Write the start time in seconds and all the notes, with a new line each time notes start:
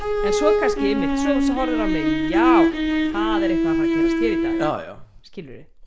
0.00 G#4
0.76 C#4
1.56 D#4
2.32 E4
2.73 D#4
3.14 E4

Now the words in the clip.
en svo kannski ymmit, svo, svo horfðir á mig já, það er eitthvað að fara að gerast hér í dag. Já, já, skilur við,